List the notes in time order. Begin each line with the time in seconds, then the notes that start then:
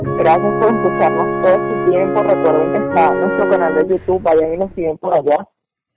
0.00 C#3 G#3 F4 C#5
1.94 C#4 G#4
2.90 F#3 F#4 A#4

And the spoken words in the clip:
Gracias por escucharnos todo este tiempo. Recuerden que está nuestro canal de YouTube, vayan y nos siguen por allá.